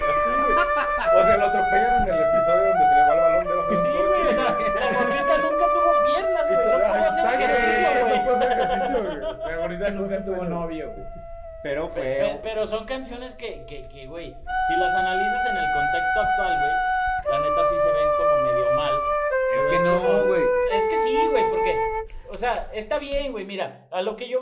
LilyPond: \new Staff \with { instrumentName = "flute" } { \time 4/4 \tempo 4 = 87 d''4. e''8 fis''4 e''4 | fis''8 e''8 d''2 cis''4 | d''4 e''4 fis''2~ | fis''4 e''2.~ |
e''1~ | e''4 fis''2.~ | fis''4 d''2. | c''4 b'4 a'2 | }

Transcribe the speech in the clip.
Así, güey. O sea, lo atropellan en el episodio donde se le va el balón debajo de un Sí, coche. güey, o sea, la gordita nunca tuvo piernas, güey, no pudo hacer ejercicio, güey. No hacer ejercicio, güey. La gordita nunca tuvo novio, güey. Pero Pe- fue. pe- Pero son canciones que, que, que, güey, si las analizas en el contexto actual, güey, la neta sí se ven como medio mal. Es que no, como- güey. Es que sí, güey, porque, o sea, está bien, güey, mira, a lo que yo